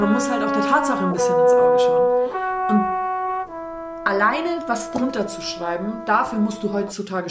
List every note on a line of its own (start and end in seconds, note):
0.00 1.15 C#4
1.15 2.30 B3
2.32 3.47 F#4
3.47 6.92 E4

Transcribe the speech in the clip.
man muss halt auch der Tatsache ein bisschen ins Auge schauen. Und alleine was drunter zu schreiben, dafür musst du heutzutage